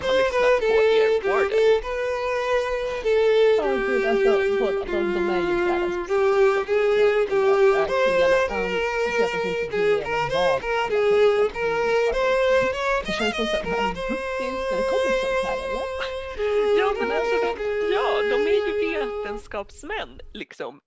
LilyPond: \new Staff \with { instrumentName = "violin" } { \time 4/4 \tempo 4 = 99 c''8 b'8 a'4 g'8 a'8 b'4~ | b'4 a'4 g'2 | f'2 g'4 gis'4 | g'4 c''4 ais'2 |
gis'8 ais'8 c''8 ais'8 gis'4 ais'4 | c''4 cis''8 dis''16 f''16 dis''8 ais'8 c''4~ | c''2. gis'4 | ais'4 gis'2. | }